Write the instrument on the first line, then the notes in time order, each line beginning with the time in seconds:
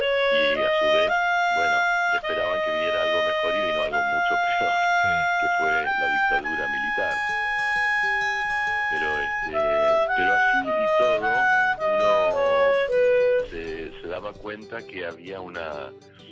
clarinet
0.00 C#5
0.56 D#5
1.08 F5
2.22 D#5
3.91 F5
5.84 G5
6.43 G#5
9.52 E5
10.07 F#5
10.64 D#5
11.20 F#5
11.77 D#5
12.33 C#5
12.88 B4